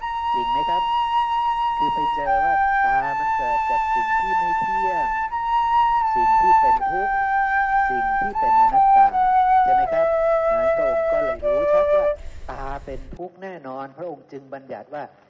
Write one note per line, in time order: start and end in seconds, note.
0.00 2.26 A#5
2.26 3.01 G5
3.01 5.29 A5
5.30 6.03 A#5
6.03 6.79 A5
6.79 8.31 G5
8.33 8.71 A5
8.71 9.09 G5
9.10 9.85 F#5
9.85 11.37 E5
11.41 12.17 D5